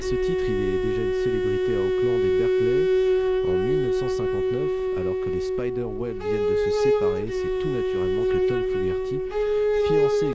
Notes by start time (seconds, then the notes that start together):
0.00 F#4
6.20 G#4
7.27 F#4
9.30 G#4